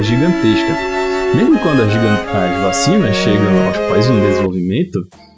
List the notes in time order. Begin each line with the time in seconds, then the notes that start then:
0.00 C#4 E4 E5 A5
0.78 F#4
1.50 C4 G#4 D#5 G#5
1.87 F#5
2.25 C#4 C#5 F5
2.98 F#3 A#4 D#5
3.72 G#3 G#4 C5
4.09 F#4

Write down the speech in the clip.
gigantesca. Mesmo quando as, as vacinas chegam aos países em desenvolvimento,